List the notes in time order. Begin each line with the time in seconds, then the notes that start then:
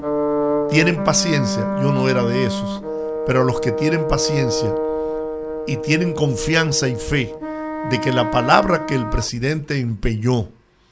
0.00 D3
0.95 G3
2.81 D#3
7.40 D#4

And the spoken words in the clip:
tienen paciencia, yo no era de esos, pero a los que tienen paciencia y tienen confianza y fe de que la palabra que el presidente empeñó